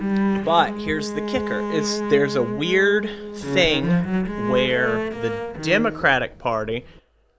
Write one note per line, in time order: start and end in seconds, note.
0.00 0.42 G3
0.42 3.42 G#3
3.42 3.64 C#3
3.64 3.82 D#3
3.82 4.04 F3
4.04 4.26 F#3
4.26 4.69 G#3
4.69 5.11 A3
5.11 5.54 A#3
5.57 5.99 D#3